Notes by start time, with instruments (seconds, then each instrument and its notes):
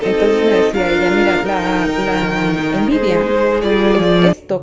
0.00 cello C4, viola D#4, violin A4 D#5
0.73 cello D4, viola F4, violin A#4 F5
1.43 cello D#4, viola D#4, violin G5
2.21 cello D#3
2.90 cello G#3, violin G#4 C5
3.61 cello G3, viola F4, violin D5
3.97 cello F3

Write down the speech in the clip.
entonces me decía ella, mira, la, la envidia es esto